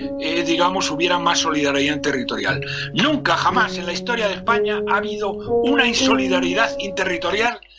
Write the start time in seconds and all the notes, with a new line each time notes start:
0.00 C#4
2.48 C#3
3.49 F#3
4.46 G#3
5.46 A#3
5.99 C4
6.48 C#4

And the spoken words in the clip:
eh, digamos, hubiera más solidaridad territorial. Nunca, jamás en la historia de España ha habido una insolidaridad interterritorial,